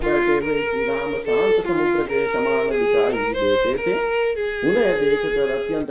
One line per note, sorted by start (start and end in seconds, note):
0.02 0.40 F4
0.40 1.24 A#4
1.25 1.64 A4
1.64 2.06 F4
2.08 2.70 A#4
2.70 3.12 G#4
3.12 3.33 A#4
3.33 3.75 C5
3.76 4.35 A#4
4.35 5.81 G#4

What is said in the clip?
बैठे हुए श्री राम शांत समुद्र के समान दिखाई देते थे। उन्हें देखकर अत्यंत